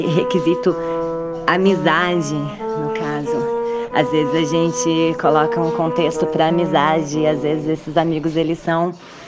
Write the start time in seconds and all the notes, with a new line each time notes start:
0.00 B3
0.67 E3
1.63 F#3
1.95 G#3
2.57 A3
3.24 A#3
3.89 B3
5.21 A#3
5.82 B3
6.12 D#3
6.48 F#3
7.09 B2